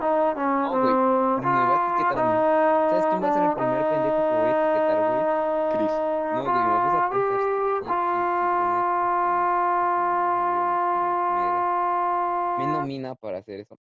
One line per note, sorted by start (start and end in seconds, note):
0.00 0.35 D#4
0.35 0.70 C#4
0.70 1.42 C4
1.43 2.14 F4
2.16 3.20 D#4
3.20 3.56 D4
3.58 6.44 D#4
6.45 7.11 F4
7.11 7.82 G4
7.88 12.87 F4